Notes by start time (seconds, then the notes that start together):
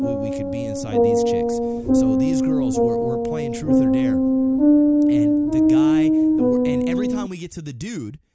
0.00 C#4
0.92 A#3
1.87 C4
2.74 A#3
3.67 C4
4.58 D4
5.47 D#4
6.38 B3